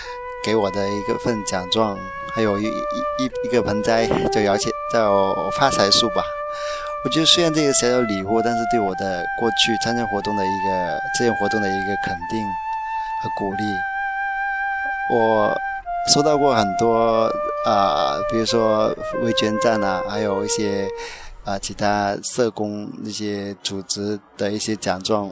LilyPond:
\new Staff \with { instrumentName = "flute" } { \time 4/4 \tempo 4 = 91 b'2. cis''4 | d''4 b'4 g'4 d''4~ | d''2.~ d''8 e''8~ | e''8 f''4 g''2 a''8~ |
a''8 g''2 a''4.~ | a''8 g''2.~ g''8 | f''2 d''2 | c''8 d''16 dis''16 c''4. ais'4. | }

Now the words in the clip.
给我的一个份奖状，还有一一一个盆栽，叫摇钱，叫发财树吧。我觉得虽然这个小小礼物，但是对我的过去参加活动的一个志愿活动的一个肯定和鼓励。我收到过很多啊，比如说微捐站啊，还有一些啊其他社工那些组织的一些奖状。